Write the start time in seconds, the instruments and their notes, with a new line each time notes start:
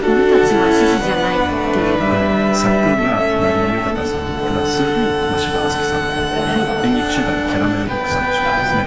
0.00 cello D4, viola F#4, violin A4 F#5
0.50 cello C#4, viola E4
0.99 cello B3, viola D4, violin B4
1.50 cello A3
1.99 cello G3, violin E5
2.97 cello A3, viola C#4, violin A4
3.94 cello D3, viola D4, violin F#5
6.91 cello D4
7.87 cello B3, violin B4 G5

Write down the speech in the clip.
俺たちは獅子じゃないっていう、はい、作が成井豊さんプラス、はい。真柴あずきさん、は演劇集団キャラメルボックスの人ですね、い。